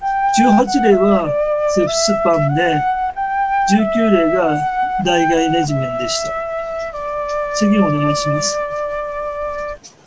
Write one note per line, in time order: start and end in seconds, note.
0.00 0.63 G5
0.65 0.90 F#5
0.90 1.22 E5
1.24 1.87 D5
1.87 2.48 E5
2.48 3.11 F#5
3.15 3.78 G5
3.78 4.39 E5
4.39 5.02 F#5
5.05 5.34 G5
5.34 5.66 F#5
5.68 6.92 E5
6.92 9.76 D5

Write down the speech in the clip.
18例は セフスパンで、19例が 代替レジメンでした。次お願いします。